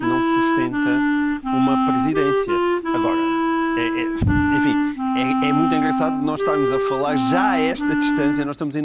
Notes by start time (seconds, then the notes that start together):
0.00 E4
0.69 D4
1.42 C4
2.12 G4
2.45 F4
2.82 E4
4.24 D4
4.94 C4
6.35 G4
7.05 C4
7.76 D4